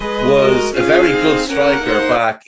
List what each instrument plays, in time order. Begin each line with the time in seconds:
0.00 cello G#3, viola G#4, violin B4 D#5
0.37 viola F#4, violin A#4
0.72 cello C#4, viola F4, violin G#4 F5
1.10 cello C4, viola D#4
1.45 cello A#3, viola C#4, violin A#4 F#5
1.79 viola D#4, violin C5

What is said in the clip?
was a very good striker back